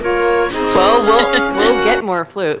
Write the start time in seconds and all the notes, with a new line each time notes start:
0.00 A#3 F4 A#4 C#5
0.50 C4 D#4 G#4 D#5
1.01 C#4 F5
1.51 A#3 F#4 F#5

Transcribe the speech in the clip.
well, we'll we'll get more flute.